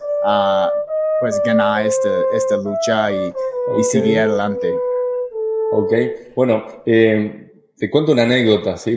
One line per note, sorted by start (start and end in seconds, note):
0.00 0.87 D5
0.87 1.30 D#5
1.30 1.74 D5
1.74 2.63 C5
2.65 3.09 E5
3.09 3.31 D5
3.33 3.51 C5
3.51 3.95 B4
3.95 4.40 A4
4.43 5.31 B4
5.31 6.20 A4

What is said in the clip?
a pues ganar esta, esta lucha y, y seguir adelante. Ok, bueno, eh, te cuento una anécdota, ¿sí?